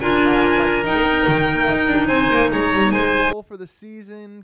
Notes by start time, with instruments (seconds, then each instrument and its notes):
0.00 double bass D4, clarinet F4, oboe A#4, violin G#5
0.84 double bass D#4, clarinet D#4, violin G5
1.27 double bass D#3
1.67 double bass D#4
1.87 double bass D4
2.07 double bass C4, oboe C5, violin G#5
2.30 double bass A#3
2.52 double bass G#3, oboe C#5, violin A#5
2.73 double bass G3
2.91 double bass G#3, oboe C5, violin G#5